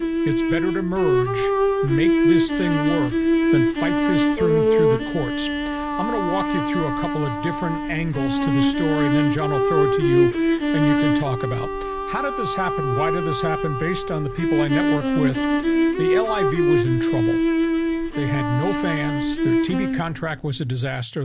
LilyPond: \new Staff \with { instrumentName = "viola" } { \time 4/4 \tempo 4 = 96 e'4. fis'8 g'4 e'4 | d'4 e'4 d'4 a4 | d'1~ | d'4 cis'4 d'4 g'4 |
f'8 e'8 d'4 g'2~ | g'2. e'8 d'8 | c'8 d'8 e'8 fis'8 g'8 f'8 e'4~ | e'4 d'2 e'8 c'8 | }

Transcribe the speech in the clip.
it's better to merge, make this thing work, than fight this thing through the courts. I'm going to walk you through a couple of different angles to the story, and then John will throw it to you and you can talk about how did this happen? Why did this happen? Based on the people I network with, the LIV was in trouble. They had no fans. Their TV contract was a disaster.